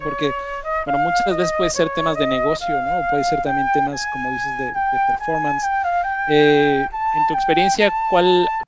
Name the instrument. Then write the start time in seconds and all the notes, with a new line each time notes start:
flute
0.00 C#5
0.63 D#5
0.86 F5
1.29 D#5
1.74 C#5
2.15 D#5
2.59 F5
3.45 G5
3.91 G#5
4.74 G5
5.19 G#5
5.62 G5
5.84 F5
6.03 G5
6.92 A5
7.33 G5
7.79 A5